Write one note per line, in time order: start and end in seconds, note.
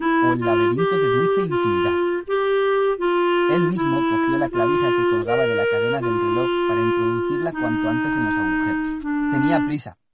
0.00 0.37 E4
0.38 0.75 F4
0.75 1.48 G4
1.48 2.23 F4
2.27 2.98 G4
2.98 3.73 F4
3.74 4.49 E4
4.51 5.24 F4
5.24 5.99 A#4
6.00 7.50 F4
7.51 9.01 D#4
9.01 9.73 D4